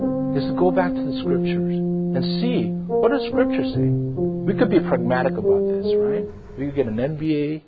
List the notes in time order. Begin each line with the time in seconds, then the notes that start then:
0.00 C4
1.23 F3
2.89 A#3
3.31 C4
3.74 C3
4.16 F3
5.43 G3
5.82 G#3